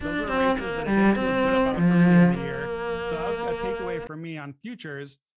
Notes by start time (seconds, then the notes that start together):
0.00 D4
0.28 C4
0.58 A#3
0.86 G3
1.15 C4
1.76 F3
2.34 A#3